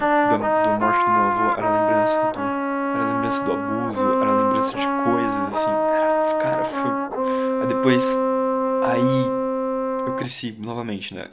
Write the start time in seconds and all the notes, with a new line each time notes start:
0.00 D4
0.42 D#4
0.80 F4
1.59 D#4
2.35 C#4
3.93 C4
4.72 C#4
5.54 D#4
6.71 C#4
7.14 C4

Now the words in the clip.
da, do morte do meu avô, era a lembrança do. Era a lembrança do abuso, era a lembrança de coisas, assim. Era. Cara, foi. Aí depois. Aí. Eu cresci novamente, né?